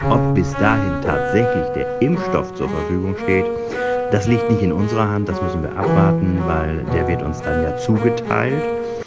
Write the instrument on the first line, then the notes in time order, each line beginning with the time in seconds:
double bass
0.01 C#3
0.52 C#4
1.08 B3
2.14 F#3
2.66 G#3
3.18 A#3
3.73 B3
4.26 A#3
4.78 G#3
5.29 F#3
5.85 E3
6.38 F#3
6.88 B2
7.41 B3
7.97 A#3
8.25 G#3
8.48 A#3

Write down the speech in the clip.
Ob bis dahin tatsächlich der Impfstoff zur Verfügung steht, das liegt nicht in unserer Hand, das müssen wir abwarten, weil der wird uns dann ja zugeteilt